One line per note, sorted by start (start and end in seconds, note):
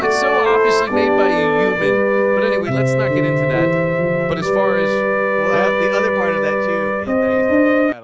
0.00 0.89 A3
0.00 0.44 F#4
0.00 0.88 A4
0.00 0.45 D5
0.45 0.90 E4
0.45 0.86 C5
0.86 1.78 B3
0.86 1.78 D4
0.86 1.34 G4
0.86 2.63 D5
1.34 1.76 A4
1.76 2.67 G3
1.76 7.92 G4
1.76 2.64 B4
2.65 3.07 C3
2.65 4.42 C5
2.65 4.41 E5
3.07 3.51 D3
3.53 3.98 E3
3.98 4.41 F3
4.41 7.05 G3
4.41 7.07 B4
4.41 7.06 D5
7.06 7.49 C4
7.06 7.92 C5
7.06 7.92 D#5
7.49 7.92 D4